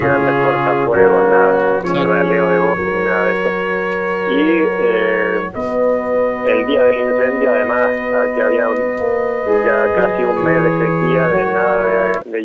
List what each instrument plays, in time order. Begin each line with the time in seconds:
0.00 tuba C#3, trombone C#4, horn F4, trumpet G#4
0.90 tuba F#3, trombone A#3, horn C#4, trumpet F#4
1.82 tuba F3, trombone C#4, horn G#4, trumpet C#5
2.75 tuba F#3, trombone F#4, horn A#4
5.53 tuba B3, horn B4, trumpet D#5
8.99 tuba A#3
9.44 tuba G#3, trombone G#4
9.95 tuba F#3
10.35 tuba E3, trumpet C#5
11.30 tuba F#3, trombone F#4, horn A#4
11.79 trombone E4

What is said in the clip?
grandes cortafuegos, nada, ni raleo de bosque ni nada de eso. Y eh, el día del incendio, además, que había ya casi un mes de sequía, de nada de,